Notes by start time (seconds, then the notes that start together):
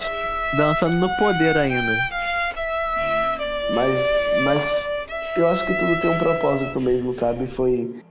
0.00 E5
0.85 F#5
1.69 G5
2.10 F5
2.55 E5
3.38 D5
5.07 E5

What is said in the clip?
Dançando no poder ainda. Mas, mas eu acho que tudo tem um propósito mesmo, sabe? Foi,